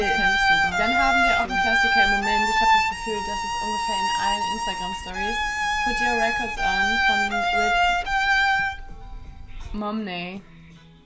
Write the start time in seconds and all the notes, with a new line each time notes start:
0.00 G5
0.71 F5
1.49 G5
2.22 A5
2.91 A#5
5.14 G#5
6.56 G5
7.30 F5
8.05 G5